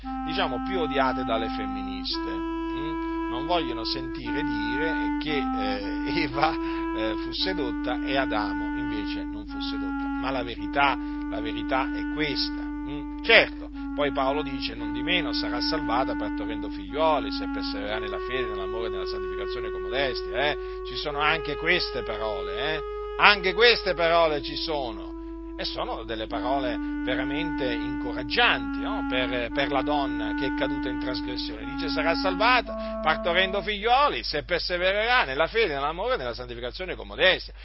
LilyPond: \new Staff \with { instrumentName = "clarinet" } { \time 4/4 \tempo 4 = 57 c'2 e'2 | d'4 c'8 d'8 e'4 d'4~ | d'4 cis'4 d'2~ | d'4 cis'4 d'2 |
cis'4 fis'2. | gis'2. e'4~ | e'4 d'2 cis'4 | d'2 cis'4 a4 | }